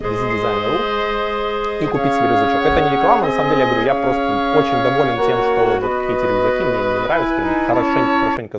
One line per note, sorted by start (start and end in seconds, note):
0.00 1.93 G#3
0.00 5.17 G#4
0.00 1.94 C5
0.00 1.92 D#5
1.93 3.20 C#4
1.93 3.23 C#5
1.93 2.59 F5
2.59 3.23 F#5
3.20 3.85 C4
3.20 3.87 D#5
3.20 3.87 G#5
3.86 5.15 C#4
3.86 5.80 C#5
3.86 5.15 F5
5.15 5.80 A#3
5.15 7.10 F#4
5.15 5.80 F#5
5.80 7.09 B3
5.80 7.74 B4
5.80 7.08 D#5
7.08 7.42 E4
7.08 8.37 E4
7.08 7.72 G#5
7.42 7.71 D#4
7.71 8.36 C#4
7.71 8.37 C#5
7.71 8.36 A5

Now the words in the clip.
xddesign.ru и купить себе рюкзачок. Это не реклама, на самом деле, я говорю, я просто очень доволен тем, что вот какие-то рюкзаки мне не нравятся, прям хорошенько-хорошенько